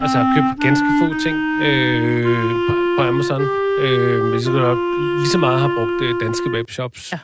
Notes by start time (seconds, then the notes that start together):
0.00 C4
0.57 D4
1.09 D#4
2.22 F4
3.35 G4
4.42 F4